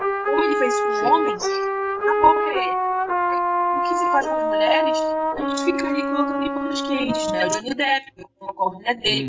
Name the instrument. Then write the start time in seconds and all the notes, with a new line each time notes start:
trombone
0.00 G4
0.24 G#4
1.43 G4
2.00 G#4
2.54 F#4
3.09 F4
4.22 D#4
5.39 C#4
7.07 D#4